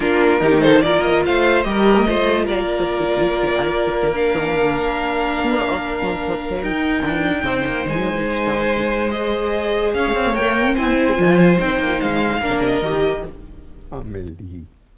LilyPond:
<<
  \new Staff \with { instrumentName = "violin" } { \time 4/4 \tempo 4 = 145 ais'4. c''8 d''8 dis''8 f''4 | dis''2 d''2~ | d''2 f''2~ | f''1 |
g''2. gis''4~ | gis''2 dis''2 | f''4 g''4 gis''2 | g''4 f''4. dis''4. | }
  \new Staff \with { instrumentName = "violin" } { \time 4/4 f'4 g'8 a'8 ais'4 c''4 | ais'4 c''4 ais'2~ | ais'1~ | ais'1~ |
ais'2 c''2~ | c''1 | cis''2 c''2~ | c''2 ais'2 | }
  \new Staff \with { instrumentName = "viola" } { \time 4/4 d'4 dis'4 f'2 | g'4 f'2.~ | f'2 d'2~ | d'1 |
dis'1~ | dis'2 gis'2~ | gis'4 ais'4 e'4 f'4 | dis'2 d'4 g'4 | }
  \new Staff \with { instrumentName = "cello" } { \time 4/4 ais4 dis4 ais4 a4 | g4 a4 ais2~ | ais1~ | ais1 |
dis'4 d'4 c'8 ais8 gis4~ | gis1 | cis'8 c'8 ais4 c'4 f4 | c'8 ais8 gis4 ais4 dis4 | }
>>